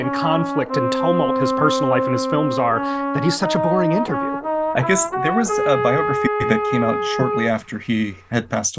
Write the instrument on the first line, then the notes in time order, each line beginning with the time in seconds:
trombone
0.00 C#4
0.67 C4
2.74 C#4
3.40 D#4
4.09 C#4
4.43 D#4
4.81 E4
5.12 F#4
5.48 G#4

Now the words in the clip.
and conflict and tumult his personal life and his films are that he's such a boring interview. I guess there was a biography that came out shortly after he had passed